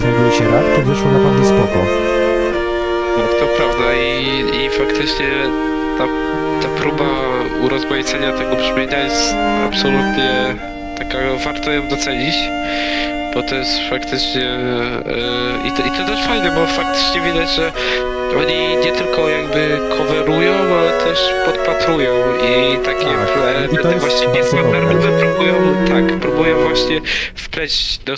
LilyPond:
<<
  \new Staff \with { instrumentName = "violin" } { \time 4/4 \tempo 4 = 71 ais'8 c''8 dis''2 d''4~ | d''4 ais'2.~ | ais'4. dis''4 f''4 g''8~ | g''8 f''2.~ f''8~ |
f''2 fis''2~ | fis''4 dis''2. | e''4 fis''8 e''8 dis''4 e''4 | dis''4 cis''2 b'4 | }
  \new Staff \with { instrumentName = "violin" } { \time 4/4 f'4 ais'4 c''4 ais'4~ | ais'4 gis'4 g'2~ | g'2~ g'8 ais'4.~ | ais'1~ |
ais'2 cis''2~ | cis''4 b'2 dis''4 | cis''2 b'4 cis''4 | b'2 ais'4 fis'4 | }
  \new Staff \with { instrumentName = "viola" } { \time 4/4 d'4 g'4 f'2~ | f'4 dis'2.~ | dis'2~ dis'8 d'4 dis'8~ | dis'8 d'2.~ d'8~ |
d'2 cis'2~ | cis'4 fis'2 gis'4~ | gis'4 fis'2.~ | fis'4 gis'4 fis'8 e'8 dis'4 | }
  \new Staff \with { instrumentName = "cello" } { \time 4/4 ais8 a8 g4 a4 ais4~ | ais4 dis'2~ dis'8 dis8~ | dis8 dis'4 c'4 ais8 gis8 g8 | gis8 ais2.~ ais8~ |
ais1~ | ais4 b2 c'4 | cis'8 b8 ais4 b4 ais4 | b4 e4 fis4 b,4 | }
>>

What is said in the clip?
znajduje się rap, to wyszło naprawdę spoko. Tak, to prawda i, i faktycznie ta, ta próba urozmaicenia tego brzmienia jest absolutnie taka, warto ją docenić, bo to jest faktycznie yy, i, to, i to też fajne, bo faktycznie widać, że Oni nie tylko jakby coverują, ale też podpatrują i takie Tak, i- i elementy jest właśnie niestandardowe próbują, tak, próbują właśnie wpleść do